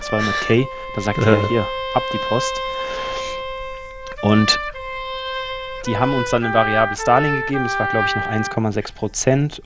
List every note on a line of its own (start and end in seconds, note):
0.00 0.56 D5
0.56 4.16 C5
4.16 4.72 D5
4.73 5.84 C5
5.84 6.40 B4
6.41 6.96 G4
6.98 7.53 A4
7.53 8.64 G4